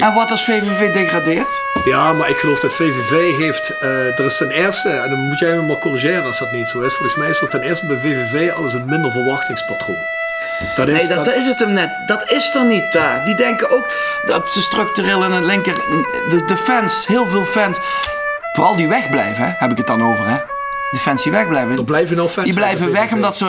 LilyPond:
\new Staff \with { instrumentName = "trumpet" } { \time 4/4 \tempo 4 = 88 fis''4 dis''4 cis''4 b'4 | cis''4 dis''2 fis''4 | e''2 cis''8 d''8 e''4~ | e''4 fis''4 e''2 |
fis''2 e''2 | d''4 cis''4 b'4 cis''8 b'8 | a'4 b'4 cis''8 d''8 e''4~ | e''4 d''4 cis''4 b'4 | }